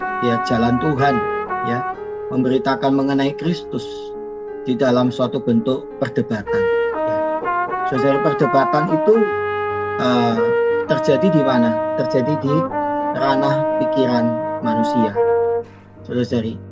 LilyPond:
\new Staff \with { instrumentName = "trombone" } { \time 4/4 \tempo 4 = 123 fis'2 gis'4 fis'4 | gis'1~ | gis'1~ | gis'4~ gis'16 ais'4 dis'4 f'8 fis'16~ |
fis'16 gis'4 f'4 dis'8 gis'4~ gis'16~ | gis'4~ gis'16 ais'4 dis'4.~ dis'16~ | dis'4. c'8 d'4 dis'4~ | dis'2 d'4 ais4 | }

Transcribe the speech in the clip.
ya jalan Tuhan ya memberitakan mengenai Kristus di dalam suatu bentuk perdebatan. Ya. Saudara perdebatan itu uh, terjadi di mana? Terjadi di ranah pikiran manusia. Saudara-saudari,